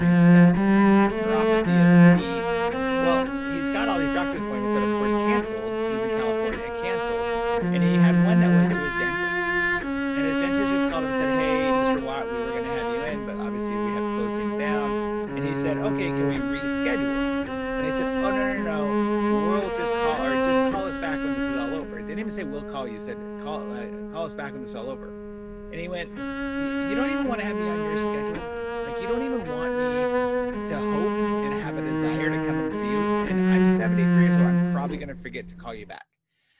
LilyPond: \new Staff \with { instrumentName = "cello" } { \time 4/4 \tempo 4 = 55 f8 g8 a8 f8 ais8 c'8 cis'4 | gis4 a4 ais4 f4 | f'4 cis'4 c'4 ais4 | gis2 cis4 cis'4 |
c'4 gis4 ais8 c'8 cis'4 | gis1 | cis'4 gis4 ais4 b4 | gis4 dis4 gis8 fis8 f4 | }